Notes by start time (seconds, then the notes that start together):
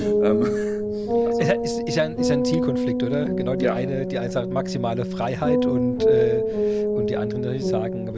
0.00 G#3
1.07 A#3
2.17 B3
3.25 F#3
5.43 B3
5.98 A3
6.52 G#3
7.61 F#3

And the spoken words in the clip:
Ähm, also, ist, ist, ein, ist ein Zielkonflikt, oder? Genau die ja. eine, die eine sagt maximale Freiheit und, äh, und die anderen natürlich sagen, aber